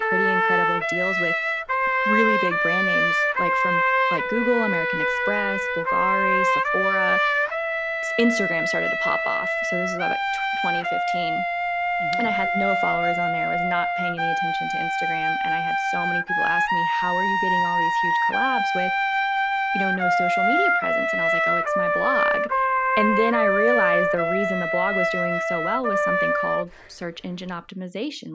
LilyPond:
\new Staff \with { instrumentName = "trumpet" } { \time 4/4 \tempo 4 = 72 a'4 e''4 c''4 d''4 | c''4 b'2 c''4 | d''4 e''2. | g''4 f''2.~ |
f''4 g''2~ g''8 gis''8 | ais''2 g''2 | f''4 e''4 d''4 c''4 | d''4 e''2 d''4 | }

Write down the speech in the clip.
pretty incredible deals with really big brand names like from like Google, American Express, Bulgari, Sephora. Instagram started to pop off. So this is about 2015. Mm-hmm. And I had no followers on there. I was not paying any attention to Instagram. And I had so many people ask me, How are you getting all these huge collabs with, you know, no social media presence? And I was like, Oh, it's my blog. And then I realized the reason the blog was doing so well was something called search engine optimization.